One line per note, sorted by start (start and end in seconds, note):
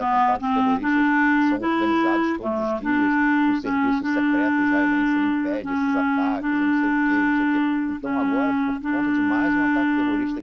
0.00 0.37 B3
0.40 0.80 C4
0.80 1.59 D4
1.59 2.39 E4
2.40 2.80 A3
2.82 3.61 D4
3.61 4.01 C#4
4.01 5.61 D4
5.61 6.40 C#4
6.40 8.00 D4
8.00 8.80 C#4
8.81 10.40 D4